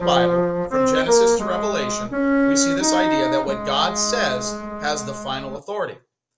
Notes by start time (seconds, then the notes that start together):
0.00 F3
0.70 C4
1.07 A#3
1.38 G#3
2.10 C#4
2.79 D#4
3.47 G#3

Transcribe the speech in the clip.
Bible, from Genesis to Revelation, we see this idea that what God says has the final authority.